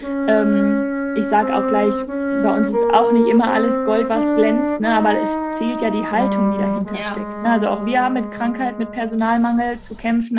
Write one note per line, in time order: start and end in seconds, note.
0.00 1.36 C#4
1.39 2.06 C4
2.06 2.71 C#4
2.71 3.39 A#3
3.44 4.12 C4
4.12 4.80 D4
4.81 6.15 D#4
6.15 6.83 G3
6.83 9.22 G#3